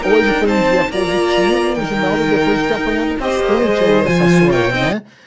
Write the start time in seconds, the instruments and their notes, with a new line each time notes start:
0.00 cello D#4, viola D#4, violin A#4 G5
0.26 cello D4
0.44 cello C4, violin C5 A5
0.89 cello A#3, viola F4, violin D5 A#5
1.74 cello D#3, viola D#4, violin A#4 G5
2.77 cello D#4
3.19 cello C4, viola G4, violin C5 D#5
3.40 cello A#3
3.62 cello G#3, viola G#4
3.83 cello G3
4.05 cello F3, viola F4, violin G#5
4.50 cello A#3, violin C#5 G5
4.69 cello C4, viola D#4, violin D#5